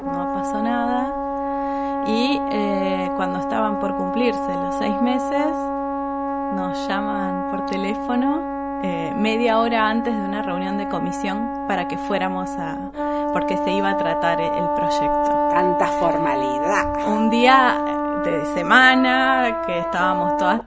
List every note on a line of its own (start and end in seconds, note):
0.00 12.94 C#4
12.94 18.82 D4
18.83 19.98 E4
19.98 20.57 D4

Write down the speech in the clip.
no pasó nada. Y eh, cuando estaban por cumplirse los seis meses, nos llaman por teléfono eh, media hora antes de una reunión de comisión para que fuéramos a, porque se iba a tratar el- proyecto Tanta formalidad. un día de semana que estábamos todas